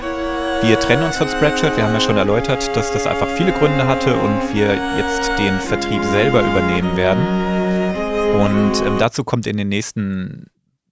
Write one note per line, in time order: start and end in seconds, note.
0.00 1.13 A#3
0.00 1.13 E4
0.00 1.13 C#5
0.00 2.28 F#5
1.13 2.27 C4
1.13 2.26 D#4
1.13 4.55 G#4
2.27 7.92 C#4
2.27 3.39 C#4
2.27 4.55 F5
3.39 4.50 C4
4.50 5.63 A#3
4.50 5.66 A#4
4.50 5.67 F#5
5.66 6.81 G#3
5.66 6.79 F4
5.66 6.81 F5
6.80 7.95 F#3
6.80 7.93 A#4
6.80 9.04 D#5
7.92 9.04 G#3
7.92 9.04 C4
7.92 8.50 G#4
8.51 9.04 F#4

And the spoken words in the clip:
Wir trennen uns von Spreadshirt. Wir haben ja schon erläutert, dass das einfach viele Gründe hatte und wir jetzt den Vertrieb selber übernehmen werden. Und ähm, dazu kommt in den nächsten